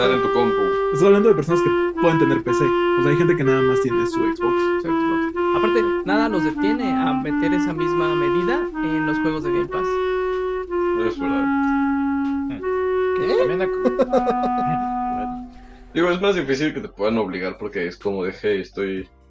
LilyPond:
\new Staff \with { instrumentName = "clarinet" } { \time 4/4 \tempo 4 = 124 g'2. f'4 | e'4 f'2 g'4 | f'8 e'8 f'4 e'4 f'4~ | f'8 d'8 dis'8 d'8 c'4 d'4 |
f'2 dis'4. f'8 | fis'2 f'4 cis'4~ | cis'2 fis'2~ | fis'4 b2. | }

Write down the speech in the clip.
usar en tu compu. Estoy hablando de personas que pueden tener PC. O sea, hay gente que nada más tiene su Xbox. su Xbox. Aparte, Sí. nada los detiene a meter esa misma medida en los juegos de Game Pass. Es verdad. ¿Qué? También Digo, es más difícil que te puedan obligar porque es como de, hey, estoy...